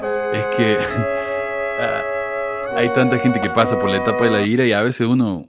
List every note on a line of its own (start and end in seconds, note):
0.00 0.90 G#3
0.00 2.69 G#4
0.00 0.90 C5
0.00 0.89 F#5
0.89 2.70 C#4
0.89 3.54 C#5
0.89 2.66 E5
2.66 3.60 A#3
2.66 4.45 F#4
2.66 3.56 F#5
3.54 4.43 B4
3.54 4.45 D#5
3.61 4.45 B3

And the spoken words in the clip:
es que ah, hay tanta gente que pasa por la etapa de la ira y a veces uno,